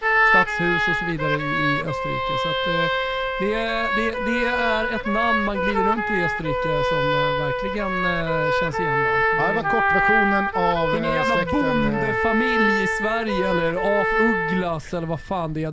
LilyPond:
\new Staff \with { instrumentName = "oboe" } { \time 4/4 \tempo 4 = 131 a'4 gis'4. c''8 cis''4 | c''1 | cis''4 b'2 cis''4 | b'8 a'8 gis'4 b'2~ |
b'4 cis''4 b'4 a'4~ | a'4 g'2 a'8 b'8 | c''4 b'4 a'2~ | a'4 b'4 a'2 | }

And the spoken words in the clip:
stadshus och så vidare i, i Österrike. Så att, eh, det, det, det, är ett namn man glider runt i Österrike som eh, verkligen eh, känns igen va? Det, ja, det var kortversionen av Ingen eh, jävla släkten, bondefamilj i Sverige eller af Ugglas eller vad fan det är.